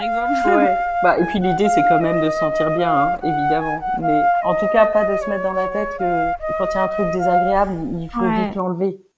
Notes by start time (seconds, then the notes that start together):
0.00 F5
1.17 G#5
1.40 F#5
1.62 F5
2.00 D#5
2.78 F5
3.20 F#5
3.59 G#5
3.79 F#5
4.01 F5
4.41 D#5
5.21 C#5
5.98 F5
6.39 D#5
7.18 F5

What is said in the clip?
exemple. ouais. Bah, et puis l'idée, c'est quand même de se sentir bien, hein, évidemment. Mais en tout cas, pas de se mettre dans la tête que quand il y a un truc désagréable, il faut vite l'enlever